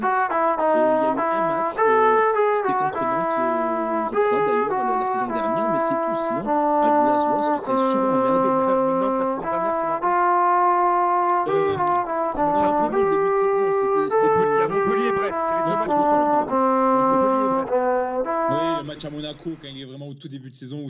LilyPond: \new Staff \with { instrumentName = "trombone" } { \time 4/4 \tempo 4 = 102 fis'8 e'8 dis'4 e'4 a'4 | gis'8 fis'8 e'2 gis'4 | fis'4 e'2 d'4~ | d'4 c'2. |
e'4 f'2~ f'8 g'8 | f'8 e'8 d'4 g'2 | a'4 g'4 e'4 d'4 | c'2 b4 e'4 | }